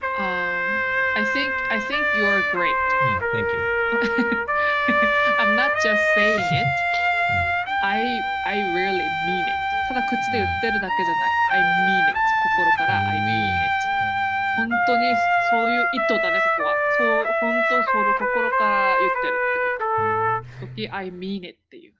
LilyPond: \new Staff \with { instrumentName = "trumpet" } { \time 4/4 \tempo 4 = 94 c''2. d''4 | c''4 ais'2 d''4~ | d''4 dis''4 f''2 | g''1~ |
g''4 ais''4 g''4 a''4 | g''2. f''4~ | f''4 e''4 d''4 e''4 | c''8 b'8 c''4 b'4 a'4 | }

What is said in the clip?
um, I think I think you're great. うん。Thank you. I'm not just saying it. うん I, I really mean it. ただ口で言ってるだけじゃない。I mean it. 心から I mean it. 本当にそういう意図だね、ここは。そう、本当その心から言ってるってこと。時、I mean it っていう。